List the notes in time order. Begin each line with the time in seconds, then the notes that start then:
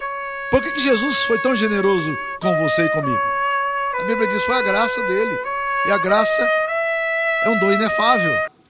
0.00 C#5
2.42 D#5
3.02 C#5
3.93 B4
5.44 C#5
6.07 D#5
6.67 E5
7.86 D#5